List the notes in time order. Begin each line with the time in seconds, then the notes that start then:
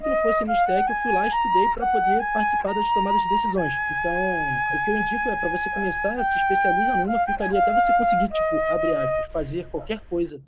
0.00 D#5
0.47 F5
0.66 F#5
0.87 G#5
1.31 A#5
1.79 F#5
2.18 G#5
2.66 A#5
3.56 G#5
6.17 G5
7.06 F5
7.26 G5
7.40 G#5
7.51 F5
8.30 D#5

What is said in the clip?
que não fosse me Stack, eu fui lá estudei para poder participar das tomadas de decisões. Então, o que eu indico é para você começar, se especializa numa, fica ali até você conseguir, tipo, abre aspas, fazer qualquer coisa